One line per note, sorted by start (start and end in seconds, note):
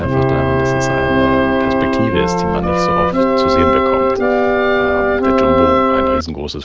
0.00 1.07 C3
0.00 2.09 E4
0.00 2.10 G4
0.00 2.59 C5
1.07 2.10 C4
2.10 3.11 F3
2.10 3.14 F4
2.10 2.62 A4
2.62 3.14 B4
2.62 3.13 D5
3.11 4.15 C4
3.11 6.21 G4
3.11 4.17 C5
3.11 4.16 E5
4.18 5.19 B3
4.18 5.19 D5
4.18 5.22 F5
5.19 6.21 C4
5.19 6.21 C5
5.19 6.21 E5